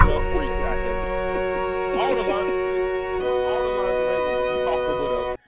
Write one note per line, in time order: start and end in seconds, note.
0.00 3.20 F#3
0.00 5.35 F#4
0.00 3.20 A#4
0.00 3.20 C#5
3.20 5.36 B3
3.20 5.35 B4
3.20 5.34 D#5